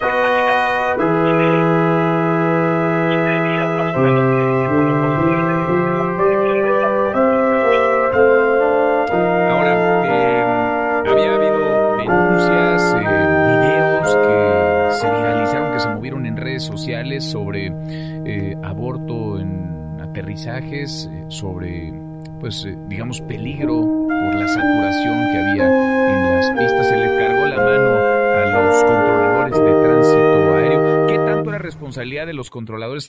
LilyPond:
<<
  \new Staff \with { instrumentName = "trumpet" } { \time 4/4 \tempo 4 = 61 dis''4 e''2.~ | e''2~ e''16 d''4 e''8.~ | e''16 f''2. dis''8.~ | dis''16 f''4 g''4 f''4.~ f''16~ |
f''16 g''2.~ g''8.~ | g''1~ | g''8 f''8 g''4 gis''4 g''4 | f''2 dis''2 | }
  \new Staff \with { instrumentName = "horn" } { \time 4/4 b'1 | c''2~ c''8. b'8 c''8.~ | c''4~ c''16 ais'8 a'8 ais'4.~ ais'16~ | ais'16 gis'4 g'4 c''4 ais'8.~ |
ais'1~ | ais'1~ | ais'2 c''4 g'4 | c''4 ais'8 gis'8 g'2 | }
  \new Staff \with { instrumentName = "trombone" } { \time 4/4 fis'4 gis'2. | g'1~ | g'16 c'8 d'8 dis'4 d'4 dis'8.~ | dis'16 d'4 dis'2 d'8.~ |
d'16 dis'2.~ dis'8.~ | dis'1~ | dis'1~ | dis'4 d'4 ais2 | }
  \new Staff \with { instrumentName = "tuba" } { \time 4/4 b4 e2. | c8. d8 e8 f8 g4 c'8 ais16~ | ais16 a4 f4 ais4 g8.~ | g16 f4 dis4 gis4 ais8.~ |
ais16 dis2.~ dis8.~ | dis1 | dis'4 d'4 c'4 ais4 | gis4 ais4 dis2 | }
>>